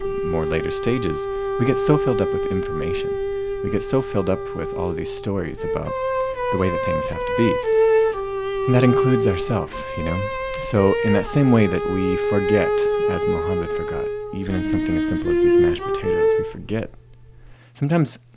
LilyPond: \new Staff \with { instrumentName = "viola" } { \time 4/4 \tempo 4 = 116 g'1~ | g'1~ | g'2~ g'8. a'8 c''8.~ | c''16 b'8 c''4 b'4 a'4 g'16~ |
g'2~ g'8. c''4~ c''16~ | c''8. ais'4 gis'2~ gis'16~ | gis'1 | dis'4. f'4 g'8 a'4 | }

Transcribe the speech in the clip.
more later stages, we get so filled up with information. We get so filled up with all of these stories about the way that things have to be. And that includes ourself, you know. So in that same way that we forget, as Mohammed forgot, even in something as simple as these mashed potatoes, we forget. Sometimes